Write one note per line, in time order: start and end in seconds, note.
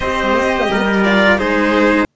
0.00 0.68 C4
0.00 1.04 G4
0.00 0.69 C5
0.00 1.03 D#5
0.70 1.39 G3
0.70 1.39 A#4
1.03 1.38 F4
1.03 1.38 D5
1.38 2.05 G#3
1.38 2.05 D#4
1.38 2.05 G#4
1.38 2.05 C5